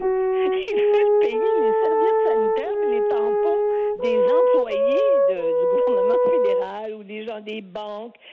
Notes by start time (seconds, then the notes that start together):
0.00 F#4
0.69 G#4
1.31 A4
2.64 G#4
3.99 B4
4.68 C#5
5.37 B4